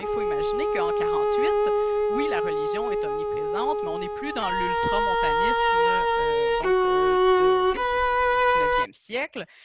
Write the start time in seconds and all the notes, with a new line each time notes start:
0.00 G#4
4.41 A#4
6.64 F#4
7.76 B4